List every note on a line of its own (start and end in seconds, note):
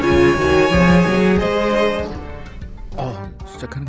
0.00 0.36 C#3
0.00 0.36 F4
0.00 1.38 C#5
0.00 1.38 G#5
0.36 0.70 D#3
0.36 0.71 F#4
0.70 1.04 F3
0.70 2.09 G#4
1.06 1.41 F#3
1.38 2.10 G#3
1.38 2.07 C5
1.38 2.07 D#5